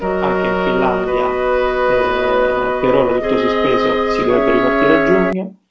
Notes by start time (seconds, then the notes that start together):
0.00 F#3 F#4 A#4 D#5
1.06 B3 B4
3.20 C4 G#4 D#5
4.27 C#4 C#5 E5